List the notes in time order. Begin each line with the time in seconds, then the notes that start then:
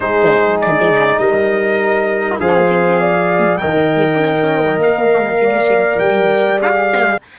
0.00 G#3 D#4 G#4 C5
0.61 D5
1.18 G3 A#4 D#5
2.39 F3 G#4 C5 F5
3.00 D5
3.57 A#4 D#5 G5
3.63 D#3
4.77 A#3 F5
5.43 D5
5.99 G3 G5
6.58 G#4 F5